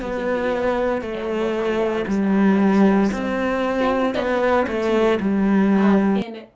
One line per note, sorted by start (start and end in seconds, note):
0.00 1.01 B3
1.01 2.05 A3
2.07 3.10 G3
3.12 4.14 C4
4.14 4.66 B3
4.67 5.19 A3
5.20 6.22 G3